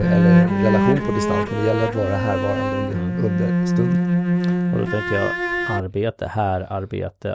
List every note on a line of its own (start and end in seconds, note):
0.01 0.48 F3
0.48 0.96 G3
0.99 1.46 G#3
1.46 1.93 A#3
1.93 2.90 C4
2.93 4.86 F3
4.86 5.80 F4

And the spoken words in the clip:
Eller relation på distans, men det gäller att vara härvarande under, Mm. under stunden. Och då tänker jag arbete, här arbete.